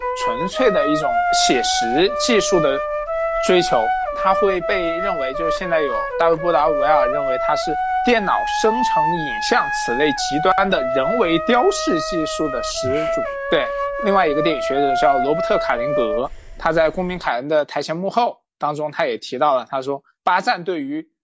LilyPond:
\new Staff \with { instrumentName = "flute" } { \time 4/4 \tempo 4 = 118 b'4 dis''4 f''4 fis''4 | d''2 e''4 fis''4 | d''4 e''4. d''8 cis''4 | b'8 cis''8 d''4 e''4 fis''4 |
gis''4 a''4 gis''2 | fis''4 e''4 dis''2~ | dis''4 e''4 cis''2 | d''8 e''8 f''4 e''4 d''4 | }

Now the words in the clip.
纯粹的一种写实技术的追求，它会被认为就是现在有大卫·波达维尔认为它是电脑生成影像此类极端的人为雕饰技术的始祖。对，另外一个电影学者叫罗伯特·卡林格，他在《公民凯恩》的台前幕后当中，他也提到了，他说巴赞对于